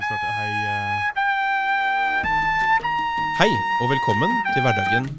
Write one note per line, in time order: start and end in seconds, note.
0.00 1.11 G#5
1.15 2.23 G5
2.23 2.79 A5
2.82 4.44 A#5
4.44 5.00 G5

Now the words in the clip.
vi starte? Hei. Uh... Hei, og velkommen til Hverdagen